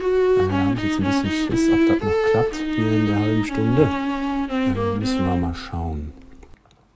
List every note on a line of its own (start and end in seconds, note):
0.00 0.49 F#4
0.49 0.74 C#4
0.77 1.01 D#4
1.01 1.24 C#4
1.24 1.49 D#4
1.52 2.00 E4
2.00 2.50 A4
2.52 3.48 D#4
3.48 4.48 C#4
4.48 4.73 C4
4.75 5.00 A#3
5.01 5.51 C4